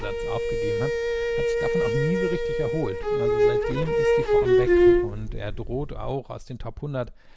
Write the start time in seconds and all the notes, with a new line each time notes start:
0.00 A#4
3.02 G#4
3.63 A#4
3.74 B4
3.86 A#4
4.25 G#4
4.45 F#4
4.66 F4